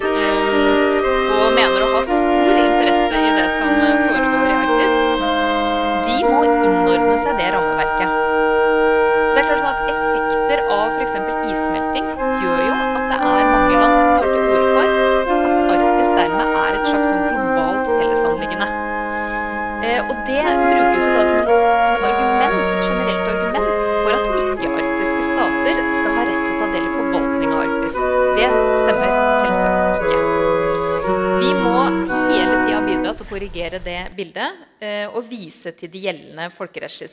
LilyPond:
<<
  \new Staff \with { instrumentName = "flute" } { \time 4/4 \tempo 4 = 58 dis''2 f''4 g''4~ | g''4 f''2 g''4~ | g''2.~ g''8. gis''16~ | gis''8. g''8 f''8 dis''4 f''4 g''16~ |
g''4.~ g''16 gis''2 f''16~ | f''16 dis''8 f''8 fis''8 dis''2 cis''16~ | cis''2. dis''4 | e''8 dis''8 cis''2 b'4 | }
  \new Staff \with { instrumentName = "oboe" } { \time 4/4 ais'4 c''4 ais'2 | c''2 ais'2~ | ais'2.~ ais'8. c''16~ | c''8. d''4 c''4. ais'8.~ |
ais'8. c''2. gis'16~ | gis'8. cis''2 c''4 gis'16~ | gis'2~ gis'8 ais'8 b'4~ | b'2 ais'4 fis'4 | }
  \new Staff \with { instrumentName = "clarinet" } { \time 4/4 g'2 f'4 dis'4~ | dis'2 d'4 dis'4~ | dis'1~ | dis'8. d'4 g'4 f'4 dis'16~ |
dis'2.~ dis'8. f'16~ | f'8. ais'2 gis'8. fis'16 e'16~ | e'2. fis'4 | b4 gis'4 fis'8 e'8 dis'4 | }
  \new Staff \with { instrumentName = "bassoon" } { \time 4/4 dis'8 d'8 c'4 d'4 dis'8 d'8 | c'8 ais8 gis4 ais4 dis4~ | dis2~ dis8. dis'4 c'16~ | c'8. b4 c'4 d'4 dis'16~ |
dis'16 d'8 c'8 ais8 gis2 cis'16~ | cis'16 c'8 ais8 gis8 fis4 gis4 cis16~ | cis2 cis'4 b8 a8 | gis8 fis8 e4 fis4 b,4 | }
>>